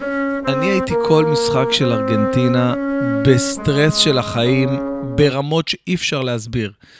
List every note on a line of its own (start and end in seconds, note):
0.00 0.42 C#4
0.43 0.87 C4
0.89 1.77 A#3
1.79 2.67 C4
2.67 3.55 C#4
3.56 4.41 G#3
4.41 5.29 C#3